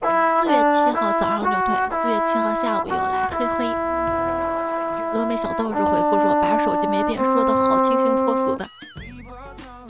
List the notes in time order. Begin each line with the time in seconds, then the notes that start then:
0.03 E4
0.46 D4
0.94 E4
1.44 F#4
1.91 E4
2.90 F#4
3.32 E4
5.73 D4
7.15 C4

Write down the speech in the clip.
四月七号早上就退，四月七号下午又来，嘿嘿。峨眉小道士回复说：“把手机没电说的好清新脱俗的。”